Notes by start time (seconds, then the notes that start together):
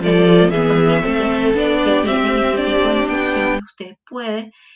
0.00 F3 F4 A4 D5
0.50 E3 B3 G#4 E5
1.02 A3 C4 A4
1.53 B3 D4 D5
1.84 G4
2.05 C4 E5
2.56 D4 D5
3.08 B3 G5